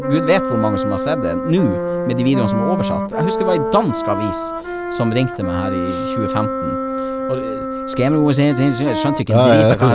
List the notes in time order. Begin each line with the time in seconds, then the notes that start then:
0.00 C4
1.55 F3
2.31 G3
3.10 A3
3.86 E4
4.63 F4
5.38 C4
8.48 F4
8.84 D#4